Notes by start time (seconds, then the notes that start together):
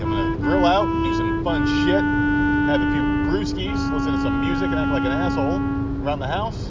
0.00 E4
0.38 D4
0.76 E4
1.44 D4
3.62 C#4